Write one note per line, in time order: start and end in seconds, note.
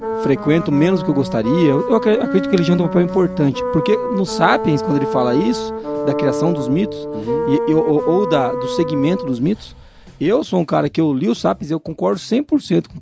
0.00 0.33 A3
0.33 0.68 G#3
0.69 1.40 F#3
1.41 2.10 B3
2.10 2.80 C#4
2.80 3.51 F#3
3.52 4.22 B3
4.26 5.81 A3
5.81 7.23 D3
7.24 7.94 A#3
7.94 9.35 B3